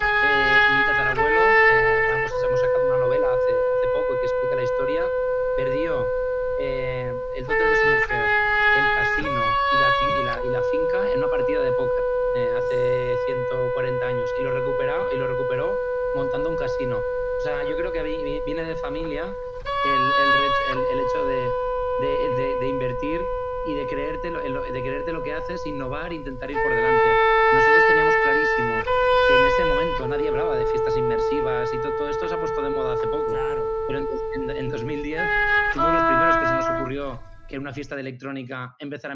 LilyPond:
\new Staff \with { instrumentName = "oboe" } { \time 4/4 \tempo 4 = 52 gis'4 a'4 b'2~ | b'2~ b'8 a'8 gis'4 | cis''4 b'2.~ | b'1~ |
b'4 cis''4 b'2~ | b'2. a'4~ | a'4 b'4 a'2~ | a'2~ a'8 gis'8 e'4 | }